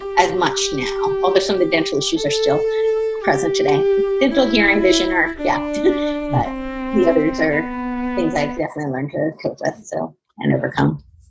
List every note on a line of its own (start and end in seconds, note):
0.00 2.13 G4
2.15 3.21 A4
3.21 4.28 G4
4.29 5.36 E4
5.37 6.43 D4
6.43 7.50 C4
7.51 8.58 B3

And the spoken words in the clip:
as much now, although some of the dental issues are still present today. Dental, hearing, vision are, yeah, but the others are things I've definitely learned to cope with so and overcome.